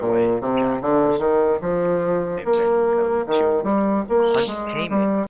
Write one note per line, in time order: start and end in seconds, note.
0.01 0.41 A#2
0.41 0.81 C3
0.81 1.18 D3
1.18 1.59 D#3
1.61 2.42 F3
2.45 3.26 A#3
3.26 3.63 D#3
3.63 4.04 G3
4.08 4.46 A#3
4.46 4.86 G#3
4.89 5.27 G3